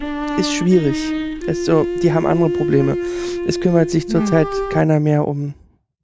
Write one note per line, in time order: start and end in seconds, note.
0.00 0.68 D4
0.70 1.39 D#4
1.40 4.15 F4
4.15 4.81 G4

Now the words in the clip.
ist schwierig. Es so, die haben andere Probleme. Es kümmert sich hm. zurzeit hm. keiner mehr um